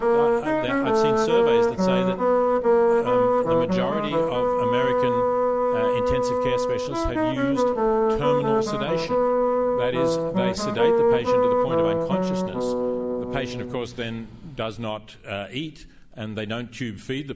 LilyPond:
\new Staff \with { instrumentName = "bassoon" } { \time 4/4 \tempo 4 = 139 ais4 dis'8 cis'8 a4 ais4 | fis4 b4 ais4 b4 | e8 fis8 gis8 e8 b2~ | b1 |
e'8 dis'8 cis'8 b8 a4 b8 a8 | gis8 e8 b2 e4 | fis8 gis8 ais4 b4 e4 | fis4 b,2. | }